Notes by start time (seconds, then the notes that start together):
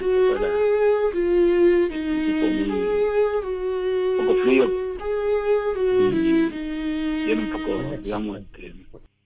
0.00 F#4
0.35 G#4
1.13 F4
1.90 D#4
2.69 G#4
3.42 F#4
4.99 G#4
5.75 F#4
6.12 E4
6.50 D#4